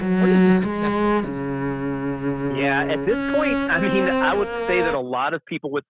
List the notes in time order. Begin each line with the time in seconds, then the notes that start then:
0.00 F#3
0.63 G#3
1.23 C#3
3.09 C#4
3.70 C4
4.34 A#3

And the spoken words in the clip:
What is a successful season? Yeah, at this point, I mean, I would say that a lot of people would